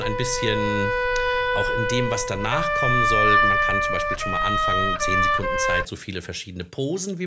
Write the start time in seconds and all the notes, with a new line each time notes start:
0.00 B4
2.50 D5
4.19 D#5
4.98 D5
5.41 C5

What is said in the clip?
ein bisschen auch in dem, was danach kommen soll. Man kann zum Beispiel schon mal anfangen, zehn Sekunden Zeit, so viele verschiedene Posen wie